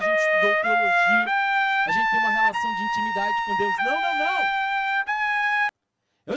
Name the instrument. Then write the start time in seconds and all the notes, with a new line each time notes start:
trumpet
0.00 D#5
0.63 F5
1.26 G5
1.88 A5
2.53 A#5
3.78 G5
5.06 G#5